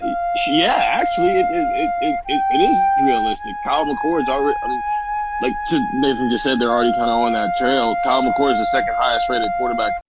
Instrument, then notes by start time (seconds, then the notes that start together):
flute
0.00 F5
2.24 G5
3.34 G#5
6.67 F5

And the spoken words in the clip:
Yeah, actually, it it, it, it, it is realistic. Kyle McCord's already, I mean, like Nathan just said, they're already kind of on that trail. Kyle McCord is the second highest rated quarterback